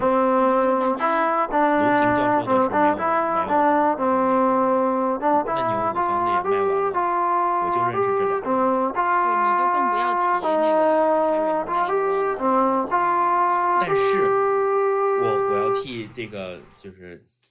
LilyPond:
\new Staff \with { instrumentName = "trombone" } { \time 4/4 \tempo 4 = 121 c'2 e'4 d'4~ | d'4 c'8 d'8 e'4 d'4 | c'2~ c'8 d'8 e'4 | f'4 g'4 f'2 |
g'4 c'4 f'2~ | f'4 dis'2~ dis'8 f'8 | g'4 c'4 f'2 | g'1 | }